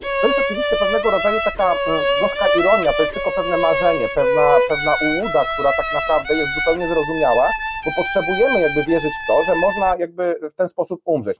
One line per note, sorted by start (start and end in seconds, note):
0.02 0.54 C#5
0.54 1.03 D5
1.03 1.55 E5
1.59 2.35 C#5
2.35 2.58 D5
2.58 2.84 E5
2.84 3.10 D5
3.13 4.17 C#5
4.18 4.69 B4
4.69 5.21 F#5
5.23 6.24 E5
6.24 6.76 F#5
6.79 7.82 A5
7.82 8.86 G5
8.88 9.92 A5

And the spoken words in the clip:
To jest oczywiście pewnego rodzaju taka mm, gorzka ironia, to jest tylko pewne marzenie, pewna, pewna ułuda, która tak naprawdę jest zupełnie zrozumiała, bo potrzebujemy jakby wierzyć w to, że można jakby w ten sposób umrzeć.